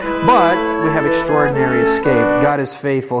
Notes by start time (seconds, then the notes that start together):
0.00 G#3 E4 B4
0.51 A3 C#5
0.80 A4
1.04 E3 B4
1.26 B3 G#4
1.51 A3 C#4 A4
2.00 B3 D4 F#4 D5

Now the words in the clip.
But we have extraordinary escape. God is faithful.